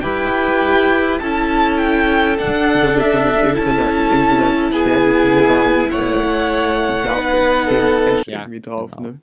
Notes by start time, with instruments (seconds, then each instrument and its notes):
0.00 cello E4, viola G4, violin B4 G5
1.19 cello C#4, viola E4, violin A4 A5
1.77 violin G5
2.37 cello D4, viola D4, violin F#5
2.99 violin E5
3.53 cello C#4, viola E4, violin A5
4.71 cello B3, violin G#4 G#5
5.90 cello A3, violin C#5 F#5
7.07 cello B3, viola D#4, violin B4
7.66 violin A4